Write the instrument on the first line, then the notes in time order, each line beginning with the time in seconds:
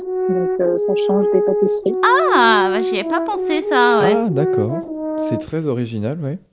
horn
0.00 F#4
0.61 G#4
1.82 F#4
3.01 E4
3.33 F#4
3.61 G#4
4.27 F#4
4.68 E4
4.86 D#4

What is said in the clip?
Donc, euh, ça change des pâtisseries. Ah, bah, j'y ai pas pensé ça, ouais. Ah, d'accord. C'est très original, ouais.